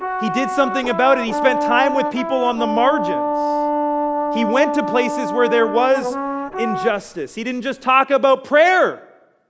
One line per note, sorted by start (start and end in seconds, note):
0.00 0.84 F#4
0.85 1.27 E4
1.30 2.13 D4
2.13 2.55 E4
2.55 5.91 D4
5.91 6.00 C#4
6.00 6.10 B3
6.10 6.51 C#4
6.52 6.94 F#4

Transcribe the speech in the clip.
he did something about it. He spent time with people on the margins. He went to places where there was injustice. He didn't just talk about prayer,